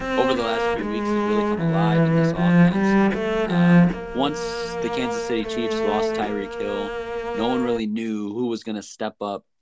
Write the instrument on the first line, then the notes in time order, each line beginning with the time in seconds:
cello
0.00 C4
0.38 A#3
0.81 G#3
1.58 E3
2.36 F3
2.71 G3
3.14 A3
3.49 F3
3.92 A#3
5.44 A3
6.24 A#3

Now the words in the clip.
over the last few weeks has really come alive in this offense. Um, once the Kansas City Chiefs lost Tyreek Hill, no one really knew who was going to step up